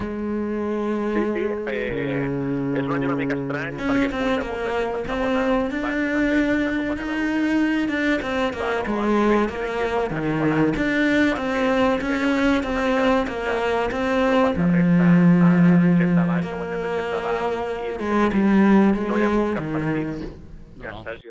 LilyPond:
\new Staff \with { instrumentName = "cello" } { \time 4/4 \tempo 4 = 95 gis2. cis4~ | cis2 cis'8 c'8 ais4 | c'4 d'2 dis'4~ | dis'8 d'8 c'8 ais8 gis4 ais4 |
dis4 d'4 c'4 cis'4 | c'4 ais4 c'4 f4~ | f2 ais2~ | ais8 gis8 g4 gis4 dis4 | }